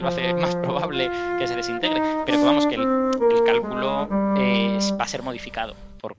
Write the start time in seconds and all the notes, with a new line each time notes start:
0.00 F3
0.90 F4
1.81 D#4
2.27 D4
2.75 C4
3.19 A#3
3.61 G#3
4.09 G3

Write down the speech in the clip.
lo hace más probable que se desintegre, pero que vamos, que el, cálculo eh, va a ser modificado por